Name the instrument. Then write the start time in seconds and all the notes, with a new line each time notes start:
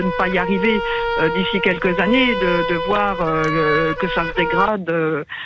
oboe
0.00 B4
0.35 A#4
1.80 B4
3.25 C#5
3.96 B4
4.34 A#4